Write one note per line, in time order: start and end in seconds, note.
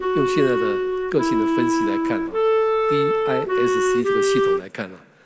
0.00 1.14 F#4
1.15 2.31 E4
2.31 3.46 A4
3.46 4.02 F#4
4.02 4.60 G4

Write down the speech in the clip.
用现在的个性的分析来看啊，DISC 这个系统来看啊，